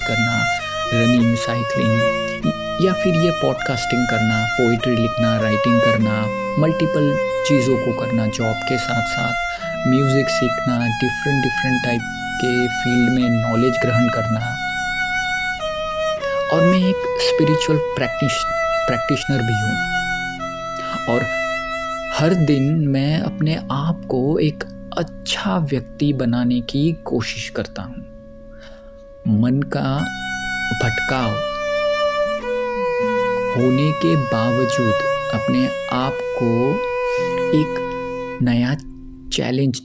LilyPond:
\new Staff \with { instrumentName = "violin" } { \time 4/4 \tempo 4 = 50 f''8 dis''8 cis''4 dis''4 f''4 | dis''8 cis''8 c''2 f''4 | e''4 gis''4 fis''4 e''4 | fis''4 dis''8 cis''8 b'4 e''4 |
fis''4 e''2 cis''4~ | cis''1~ | cis''4 fis''4 d''4 b'4 | cis''2 b'2 | }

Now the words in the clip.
करना रनिंग साइकिलिंग या फिर ये पॉडकास्टिंग करना पोइट्री लिखना राइटिंग करना मल्टीपल चीज़ों को करना जॉब के साथ साथ म्यूज़िक सीखना डिफरेंट डिफरेंट टाइप के फ़ील्ड में नॉलेज ग्रहण करना। और मैं एक स्पिरिचुअल प्रैक्टिश प्रैक्टिशनर भी हूँ। और हर दिन मैं अपने आप को एक अच्छा व्यक्ति बनाने की कोशिश करता हूँ। मन का भटकाव होने के बावजूद अपने आप को एक नया चैलेंज